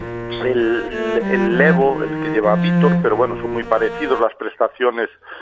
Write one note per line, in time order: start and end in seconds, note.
0.00 0.58 A#2
0.62 0.92 A#3
0.92 1.21 A3
1.21 1.51 G3
1.51 1.81 F3
1.83 2.43 D#3
2.44 3.03 F3
3.03 3.63 A#2
3.63 4.23 A#3